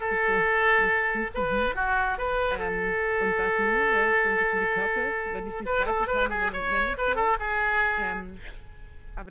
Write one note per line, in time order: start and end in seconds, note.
0.00 1.30 A4
1.34 1.75 B4
1.75 2.18 F#4
2.18 2.58 B4
2.58 5.62 A4
5.65 5.86 B4
5.86 6.07 A4
6.07 6.28 B4
6.29 6.51 G#4
6.53 6.96 C#5
6.97 7.15 B4
7.15 7.37 A4
7.39 8.26 G#4